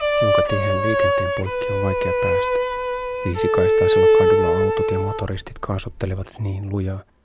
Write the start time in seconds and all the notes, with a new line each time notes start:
0.00 D5
0.47 C#5
1.45 B4
3.33 A4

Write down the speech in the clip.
jonka tiheän liikenteen poikki on vaikea päästä. Viisikaistaisella kadulla autot ja motoristit kaasuttelevat niin lujaa,